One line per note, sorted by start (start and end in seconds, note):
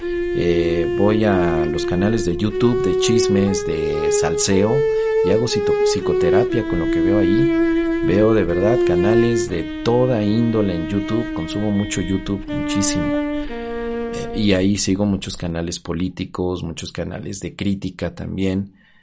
0.00 2.50 F4
2.50 3.46 F#4
3.46 4.46 G#4
4.50 5.48 A4
5.48 5.98 G#4
6.00 6.49 F#4
6.49 8.48 E4
8.48 9.48 F4
9.49 12.47 D#4
12.47 13.47 D4
13.48 14.48 A#3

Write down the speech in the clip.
eh, voy a los canales de YouTube de chismes, de salseo y hago psicoterapia con lo que veo ahí. Veo de verdad canales de toda índole en YouTube, consumo mucho YouTube, muchísimo. Eh, y ahí sigo muchos canales políticos, muchos canales de crítica también.